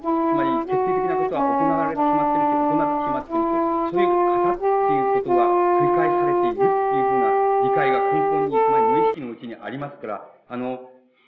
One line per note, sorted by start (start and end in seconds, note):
0.00 0.65 E4
0.65 1.30 F#4
1.30 1.92 C#4
1.92 3.23 D4
3.26 3.91 E4
3.91 4.56 F4
4.57 5.23 G4
5.23 6.53 F4
6.55 8.49 G4
8.49 9.14 A4